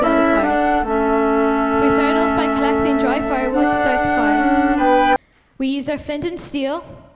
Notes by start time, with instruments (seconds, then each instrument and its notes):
0.00 bassoon C#4, clarinet E4, oboe A4, flute E5
0.41 bassoon D4, clarinet D4, flute F#5
0.82 bassoon A3, clarinet C#4, flute E5
3.52 clarinet D4, bassoon D4, flute F#5
4.36 bassoon C#4
4.76 bassoon B3, oboe B4, flute G5